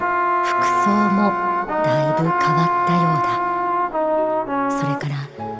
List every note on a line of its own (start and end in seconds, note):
0.00 1.67 F4
1.68 2.24 D#4
2.25 3.91 F4
3.91 4.46 D#4
4.46 5.02 C#4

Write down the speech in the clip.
服装もだいぶ変わったようだ。それから